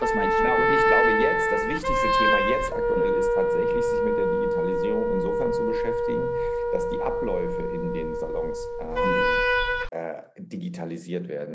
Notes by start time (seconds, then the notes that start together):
0.00 A4
1.82 C5
2.70 A#4
8.95 B4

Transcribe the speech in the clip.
Was meinst du? Na, und ich glaube jetzt, das wichtigste Thema jetzt aktuell ist tatsächlich, sich mit der Digitalisierung insofern zu beschäftigen, dass die Abläufe in den Salons ähm, mhm. äh, digitalisiert werden.